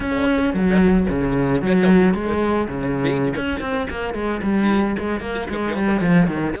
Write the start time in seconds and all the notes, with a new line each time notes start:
0.00 C#4
0.53 F#3
1.09 C#3
1.61 F#3
2.14 G#3
2.68 C#3
3.35 C#4
3.60 C4
3.90 A#3
4.14 G#3
4.42 G3
4.98 G#3
5.20 A#3
5.49 G#3
5.75 G3
6.00 F3
6.27 D#3